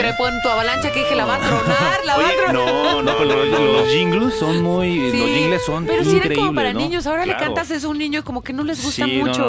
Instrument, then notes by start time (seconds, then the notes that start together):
violin
0.00 F5
0.62 E5
0.83 D5
1.23 C#5
2.06 D5
2.27 C5
2.49 B4
2.90 A4
4.95 B4
5.84 A4
6.04 G4